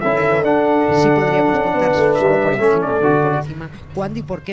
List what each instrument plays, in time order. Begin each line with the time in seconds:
0.00 tuba C#4, trombone E4, horn A4, trumpet E5
0.42 tuba D4, trombone D4, trumpet F#5
0.88 tuba D3
1.29 tuba D4
1.53 tuba C#4
1.73 tuba B3, horn B4
1.95 tuba A3
2.14 tuba G3, trumpet E5
2.57 tuba A3, trombone C#4, horn A4
2.81 trumpet D5
3.00 tuba D3, trombone F#4